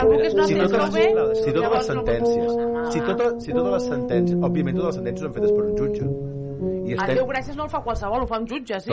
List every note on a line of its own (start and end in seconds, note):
0.00 0.31 A3
0.31 0.93 G3
0.93 2.18 A3
2.18 3.45 A#3
3.50 4.10 B3
4.10 4.71 F3
4.71 5.35 F#3
5.36 5.99 G#3
6.00 6.59 C#3
6.59 7.22 F#3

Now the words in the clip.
el Buch és no si totes, prou bé, si totes les no sentències si, tota, si totes les sentències òbviament totes les sentències són fetes per un jutge i A Déu gràcies no el fa qualsevol, ho fa un jutge, sí?